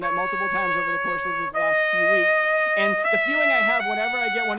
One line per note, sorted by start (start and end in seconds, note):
0.01 1.53 C#5
1.53 3.04 D#5
3.04 3.79 E5
3.79 4.55 F#5